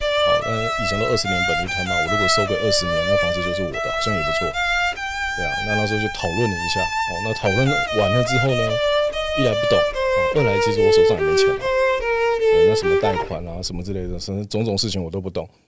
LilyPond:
\new Staff \with { instrumentName = "violin" } { \time 4/4 \tempo 4 = 145 d''4 e''2 f''4 | g''8 f''8 e''4 d''2~ | d''4 e''2 f''4 | g''2. a''4~ |
a''2 g''8 f''8 dis''4 | f''8 dis''8 d''4 dis''4 d''4 | c''4 ais'4 a'4 g'4 | c''4 ais'4 a'4 g'8 a'16 ais'16 | }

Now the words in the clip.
好，那以前都二十年本利摊嘛，我如果收个二十年，那房子就是我的，好像也不错，对啊。那那时候就讨论了一下，哦，那讨论完了之后呢，一来不懂，哦，二来其实我手上也没钱啊，对，那什么贷款啊，什么之类的，甚至种种事情我都不懂，